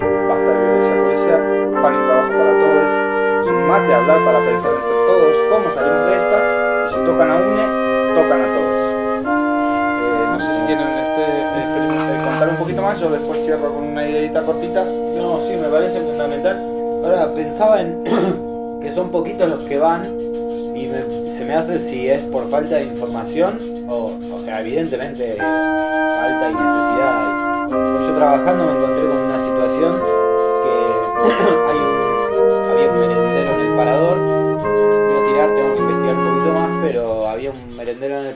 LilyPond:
<<
  \new Staff \with { instrumentName = "trumpet" } { \time 4/4 \tempo 4 = 52 g'4. a'8 ais'4 c''4 | d''4 f''4 dis''2 | f''4 g''2 f''4~ | f''1~ |
f''1~ | f''2 g''4 f''4 | dis''2. d''4 | dis''2 c''4 cis''4 | }
  \new Staff \with { instrumentName = "horn" } { \time 4/4 d'2 g'8 ais'4 a'8 | ais'4 d''4 c''2 | ais'1~ | ais'1~ |
ais'1~ | ais'1 | c''2. ais'4~ | ais'4 gis'8 g'8 gis'2 | }
  \new Staff \with { instrumentName = "trombone" } { \time 4/4 ais4. c'8 d'4 f'4~ | f'8 g'8 gis'4 g'4 gis'4 | f'4 dis'2 d'4~ | d'1~ |
d'1~ | d'2 dis'4 f'4 | g'2 f'2 | ais4 dis'2 cis'4 | }
  \new Staff \with { instrumentName = "tuba" } { \time 4/4 g2. f4 | ais4 b4 c'2 | d'4 dis'4 dis4 ais4~ | ais1~ |
ais1~ | ais2 dis'4 d'4 | c'2 a4 ais8 gis8 | g8 f8 dis4 gis4 f4 | }
>>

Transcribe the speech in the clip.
Basta de violencia policial, pan y trabajo para todos. sumate a hablar para pensar entre todos cómo salimos de esta, y si tocan a UNE, tocan a todos. Eh, no sé si quieren este, eh, contar un poquito más, yo después cierro con una ideita cortita. No, sí, me parece fundamental. Ahora, pensaba en que son poquitos los que van y me- se me hace si es por falta de información o, o sea, evidentemente falta y necesidad hay. Hoy yo trabajando me encontré con una situación que hay un había un merendero en el parador. Voy a tirar, tengo que investigar un poquito más, pero había un merendero en el